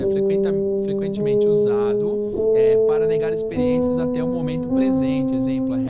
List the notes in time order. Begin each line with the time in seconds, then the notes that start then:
0.00 G3
1.16 G#3
2.35 A3
3.55 B3
4.69 C4